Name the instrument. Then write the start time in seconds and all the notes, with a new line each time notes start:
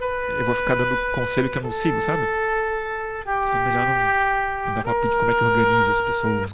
oboe
0.00 B4
1.63 A4
3.25 G4
4.84 A#4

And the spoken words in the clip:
eu vou ficar dando conselho que eu não sigo, sabe? Então melhor não, não para pedir como é que organiza as pessoas,